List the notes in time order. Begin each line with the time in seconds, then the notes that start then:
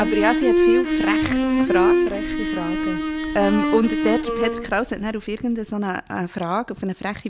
0.00 D#4
0.41 F4
0.84 D#4
1.26 C4
1.67 F4
2.14 D#4
3.38 D4
3.83 D#4
4.24 A#3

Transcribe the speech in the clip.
Aber ja, sie hat viel frech gefragt. freche Frage. Ähm, und der, der Peter Kraus hat dann auf irgendeine äh, Frage, auf eine freche